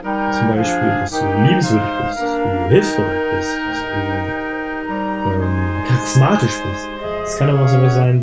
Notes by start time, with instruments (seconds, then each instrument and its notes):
0.00 bassoon G3, clarinet D#4, oboe A#4, flute G5
0.55 bassoon F3, clarinet D4, oboe G#4, flute F5
1.08 bassoon D#3, clarinet D#4, oboe G4, flute G5
1.61 bassoon G#3, oboe C5, flute F5
2.15 bassoon A#3, clarinet D4, oboe A#4
2.68 bassoon D#3, clarinet D#4, flute G5
3.78 bassoon D#4
4.86 bassoon G3, flute A#5
5.37 bassoon G#3, oboe C5, flute G#5
6.98 clarinet G#4, flute D#5
7.52 bassoon C#4, oboe C#5, flute F5
7.80 flute F#5